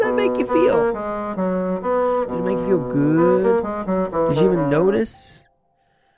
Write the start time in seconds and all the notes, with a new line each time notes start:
0.01 B2
0.47 B3
0.70 A#3
0.93 G#3
1.35 F#3
1.81 B3
2.26 B2
3.15 B3
3.43 A#3
3.62 G#3
3.86 F#3
4.11 E3
4.34 D#3
4.52 C#3